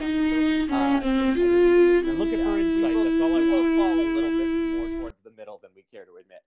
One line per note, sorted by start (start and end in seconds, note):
0.00 0.68 D#4
0.68 1.02 C#4
1.02 1.35 C4
1.35 2.03 F4
2.03 5.10 E4